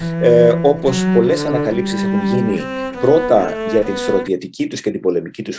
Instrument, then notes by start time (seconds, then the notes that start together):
cello
0.00 E3
0.86 F#3
1.26 D3
1.72 G3
2.58 C4
2.94 B3
3.42 A3
3.82 B3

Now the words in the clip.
ε, όπως πολλές ανακαλύψεις έχουν γίνει πρώτα για την στρατιωτική τους και την πολεμική τους